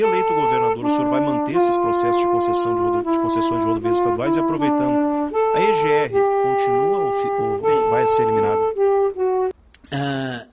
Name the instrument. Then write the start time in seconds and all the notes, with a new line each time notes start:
saxophone
0.00 A4
0.79 D4
1.51 F4
3.02 E4
3.79 F4
4.20 E4
4.57 D4
5.31 A4
6.09 G4
7.60 A4
8.73 G4
9.13 F#4